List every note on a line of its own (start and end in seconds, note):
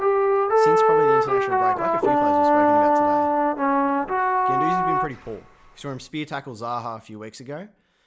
0.00 0.49 G4
0.49 1.26 A4
1.27 1.51 G4
1.51 1.76 F#4
1.77 2.02 E4
2.05 3.56 D4
3.56 4.07 C#4
4.08 5.10 F#4